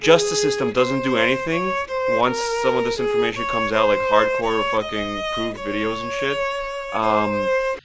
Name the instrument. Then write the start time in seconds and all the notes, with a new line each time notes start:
violin
0.00 G#4
0.75 C5
1.50 C#5
1.88 C5
2.23 A#4
2.96 G#4
3.35 C#5
3.71 C5
4.42 C#5
4.80 D#5
5.56 C#5
7.02 C5